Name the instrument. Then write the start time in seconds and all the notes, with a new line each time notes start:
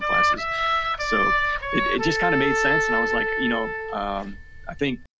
oboe
0.00 D5
0.36 E5
0.98 D5
1.61 C#5
1.98 A4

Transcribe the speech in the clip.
classes. So it, it just kind of made sense, and I was like, you know, um, I think